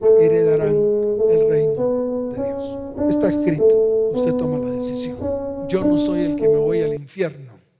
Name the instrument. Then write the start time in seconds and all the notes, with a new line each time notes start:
tuba
0.01 A3
0.59 G#3
1.18 A3
1.77 B3
2.36 C#4
2.97 D4
3.58 A3
4.13 B3
5.21 C#4
5.81 D4
6.39 A3